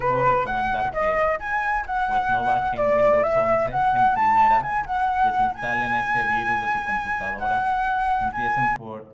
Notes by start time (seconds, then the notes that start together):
0.00 B4
0.46 F#5
0.93 D#5
1.39 G#5
1.85 F#5
2.76 D5
3.22 E5
3.70 F#5
4.15 A5
4.62 G#5
4.86 F#5
5.54 G#5
7.38 F#5
8.32 G#5